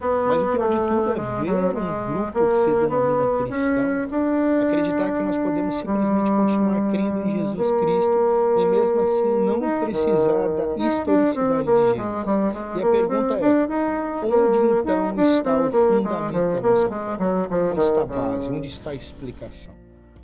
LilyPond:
\new Staff \with { instrumentName = "bassoon" } { \time 4/4 \tempo 4 = 103 b4 a4 gis8 fis8 gis4 | ais4 b4 cis'4 d'4~ | d'2 g2~ | g4 ais2.~ |
ais8 dis'8 dis4. dis'8 d'8 c'8 | ais8 gis8 g8 gis8 ais8 c'8 d'8 dis'8~ | dis'8 ais4 dis'8 d'8 c'8 ais8 gis8 | f8 ais8 gis8 fis8 f8 dis8 cis4 | }